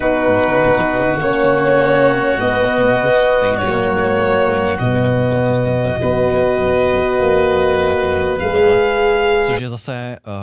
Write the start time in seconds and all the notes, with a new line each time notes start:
0.00 B3 D#4 F#4 B4
1.17 A#3 C#4 C#5
2.40 B3 D#5
3.57 F#3 A#3 C#5
4.79 B2 B3 D#5
6.00 B3 F#4 B4
7.19 A#3
8.38 G#3 G#4 F5